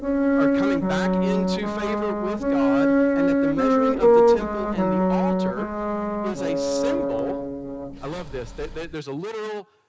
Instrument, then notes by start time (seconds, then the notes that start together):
bassoon
0.00 C#4
0.80 F#3
1.60 G#3
2.39 C#4
3.55 C4
4.00 A#3
4.37 G#3
4.75 F#3
5.55 G#3
6.33 C#3